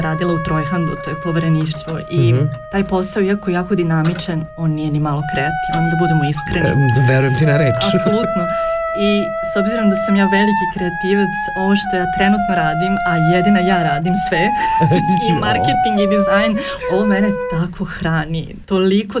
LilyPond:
\new Staff \with { instrumentName = "flute" } { \time 4/4 \tempo 4 = 109 cis''2. dis''4~ | dis''1~ | dis''4. fis''2 gis''8~ | gis''4. e''2~ e''8~ |
e''2~ e''8 a''4 gis''8~ | gis''4. fis''4 f''4.~ | f''4. fis''8 gis''8 a''8 gis''4 | fis''4 d''4 cis''8 b'4. | }